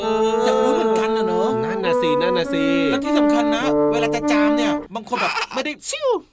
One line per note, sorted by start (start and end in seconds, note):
0.00 1.81 A3
1.81 2.42 B3
2.42 3.02 C#4
3.02 3.60 D4
3.60 4.20 D3
4.20 4.80 D4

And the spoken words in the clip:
ออยากรู้เหมือนกันนะเนอะนั่นน่ะสินั่นน่ะสิและที่สำคัญนะ เวลาจะจามเนี่ยบางคนแบบไม่ได้ชิว